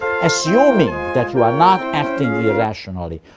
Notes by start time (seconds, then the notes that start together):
0.00 F4 A4 C5 F5
0.44 C4 E4 G5
0.69 A#3
0.86 G#3 F4 G#5
1.33 A#3 C#5 G5
1.76 C4 E4 C5
2.01 C#4
2.21 F4 G#4 F5
2.45 A#4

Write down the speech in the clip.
Assuming that you are not acting irrationally,